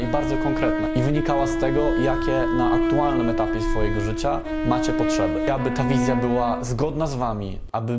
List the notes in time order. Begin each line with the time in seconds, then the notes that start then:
0.00 D#4
1.14 E4
4.43 D#4
5.55 B3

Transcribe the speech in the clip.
i bardzo konkretna i wynikała z tego, jakie na aktualnym etapie swojego życia macie potrzeby. I aby ta wizja była zgodna z Wami, aby